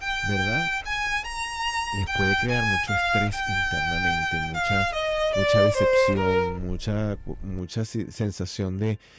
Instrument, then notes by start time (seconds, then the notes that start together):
violin
0.00 G5
0.85 G#5
1.24 A#5
2.06 G5
2.48 G#5
2.87 F5
3.32 G5
4.54 F5
4.92 D#5
5.33 D5
5.74 C5
6.16 A#4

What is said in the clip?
¿verdad? Les puede crear mucho estrés internamente, mucha, mucha decepción, mucha, mucha sensación de,